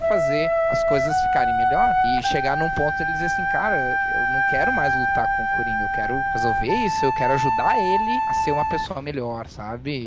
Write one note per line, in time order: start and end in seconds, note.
0.00 1.08 E5
1.08 2.19 F#5
2.22 6.66 G5
6.67 8.86 A5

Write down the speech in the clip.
fazer as coisas ficarem melhor. E chegar num ponto ele dizer assim, cara, eu não quero mais lutar com o Coringa, eu quero resolver isso, eu quero ajudar ele a ser uma pessoa melhor, sabe?